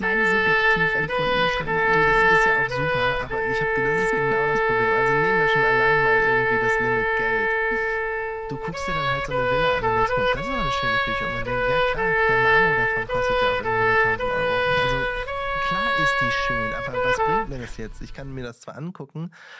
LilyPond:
\new Staff \with { instrumentName = "oboe" } { \time 4/4 \tempo 4 = 110 a'2 b'4 a'4~ | a'4 b'4 a'2~ | a'1~ | a'1 |
cis''4 b'4 a'8 b'8 cis''4~ | cis''4 b'4 a'2 | b'4 a'4 b'2 | cis''2. b'8 a'8 | }